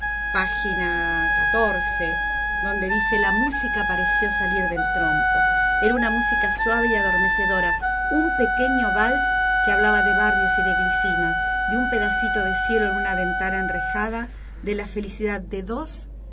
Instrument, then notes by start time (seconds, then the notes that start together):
clarinet
0.00 G#5
2.87 A5
3.51 G#5
4.75 F#5
5.96 G#5
6.57 A5
7.80 F#5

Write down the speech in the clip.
página 14, donde dice la música pareció salir del trompo. Era una música suave y adormecedora, un pequeño vals que hablaba de barrios y de glicinas, de un pedacito de cielo en una ventana enrejada, de la felicidad de dos